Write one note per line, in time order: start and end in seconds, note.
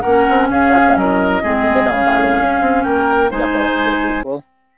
0.00 0.28 A#3
0.00 0.48 A#4
0.00 0.47 F#5
0.07 1.42 C#4
0.28 0.50 C4
0.50 0.96 C#4
0.50 0.97 G#4
0.50 0.97 F5
0.96 1.42 F#3
0.96 1.42 A#4
0.96 1.90 D#5
1.42 1.90 G#3
1.42 1.89 C4
1.42 2.83 G#4
1.90 2.38 C#3
1.90 3.30 C#4
1.90 2.83 F5
2.39 2.60 C#4
2.60 2.84 C4
2.83 3.31 A#3
2.83 3.30 A#4
2.83 3.29 G5
3.30 4.23 G#3
3.30 4.23 D#4
3.30 4.23 C5
3.30 4.23 G#5